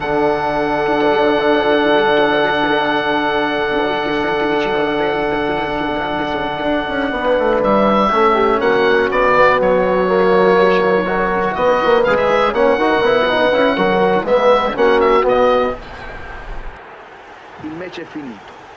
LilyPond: <<
  \new Staff \with { instrumentName = "oboe" } { \time 4/4 \tempo 4 = 122 fis''1~ | fis''1~ | fis''1~ | fis''2.~ fis''8 e''8~ |
e''4. fis''4 d''4 cis''8~ | cis''2.~ cis''8 dis''8~ | dis''8 f''16 e''8. fis''2~ fis''8~ | fis''4 e''4 fis''8 e''8 dis''4 | }
  \new Staff \with { instrumentName = "horn" } { \time 4/4 a'1~ | a'1~ | a'1~ | a'2~ a'8 b'4.~ |
b'8 a'8 g'8 fis'2~ fis'8~ | fis'2~ fis'8 ais'4 b'8~ | b'4. cis''8 ais'4 b'4 | ais'4 b'4 fis'2 | }
  \new Staff \with { instrumentName = "trombone" } { \time 4/4 d'1~ | d'1~ | d'1~ | d'1~ |
d'8 cis'2~ cis'8 b4~ | b8 ais2 fis'4.~ | fis'8 gis'4 cis'8 fis'8 e'8 dis'8 e'8 | fis'4 b4 cis'4 b4 | }
  \new Staff \with { instrumentName = "bassoon" } { \time 4/4 d1~ | d1~ | d1~ | d4. d'8 cis'8 b8 a8 g8~ |
g8 a4 ais4 b4 fis8~ | fis2.~ fis8 b8 | ais8 gis4 ais8 dis'8 b4 cis'8 | fis4 gis4 ais4 b4 | }
>>